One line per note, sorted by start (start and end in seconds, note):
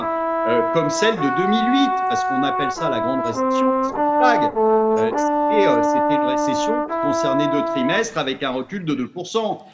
0.00 1.17 E4
1.17 2.76 F#4
2.76 3.34 E4
3.34 3.92 C4
3.96 4.53 D4
4.53 5.11 A3
5.13 6.88 D4
6.88 8.04 E4